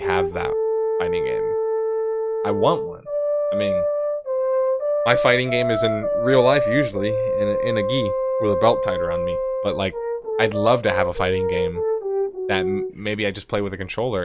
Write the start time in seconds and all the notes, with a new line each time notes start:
0.00 G4
0.31 A4
3.05 D5
4.25 C5
4.80 D5
5.45 E5
6.02 D5
6.92 C5
9.92 A#4
10.24 A4
10.52 D5
10.83 C5
11.15 A#4
11.74 A4
12.01 G4
12.33 F#4